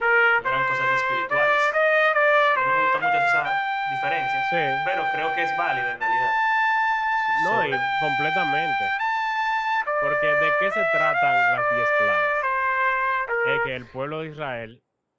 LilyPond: \new Staff \with { instrumentName = "trumpet" } { \time 4/4 \tempo 4 = 140 ais'4 c''2 d''4 | dis''4 d''4 c''4 f''4 | g''1~ | g''2 a''2~ |
a''2 g''2~ | g''4 a''2 d''4~ | d''4 e''4 f''4 d''4~ | d''4 c''2 ais'4 | }